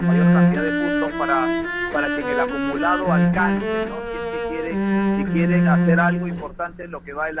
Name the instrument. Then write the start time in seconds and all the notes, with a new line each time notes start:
cello
0.00 F3
0.54 D4
1.10 E4
1.64 F4
1.94 D4
2.21 B3
2.49 C#4
2.77 D4
3.06 F3
3.36 G3
3.60 A3
3.87 A#3
4.70 G3
5.26 F3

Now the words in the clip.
mayor cantidad de puntos para, para que en el acumulado alcancen, ¿no? Si es que quieren y quieren hacer algo importante en lo que va el